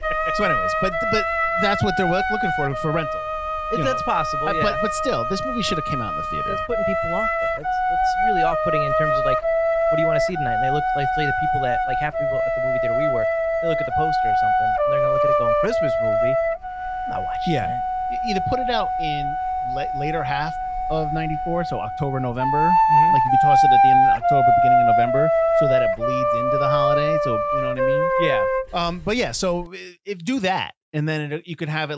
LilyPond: \new Staff \with { instrumentName = "flute" } { \time 4/4 \tempo 4 = 67 dis''4 e''4 fis''4 dis''4~ | dis''2.~ dis''8 e''8~ | e''8 fis''4 dis''4 e''4 fis''8~ | fis''4. e''2 fis''8~ |
fis''8 d''4 e''4 fis''4.~ | fis''1~ | fis''4 a''4 g''4 f''4 | e''4 d''2 c''4 | }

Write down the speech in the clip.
so, anyways, but but that's what they're look- looking for for rental. It- you know, that's possible. Yeah. But but still, this movie should have came out in the theater. that's putting people off though. That's that's really off putting in terms of like, what do you want to see tonight? And they look like say the people that like half the people at the movie theater we work, they look at the poster or something and they're gonna look at it going Christmas movie. I'm not watching. Yeah. that. Either put it out in la- later half of 94 so october november Mhm. like if you toss it at the end of october beginning of november so that it bleeds into the holiday so you know what i mean Yeah. um but yeah so i- if do that and then it, you could have it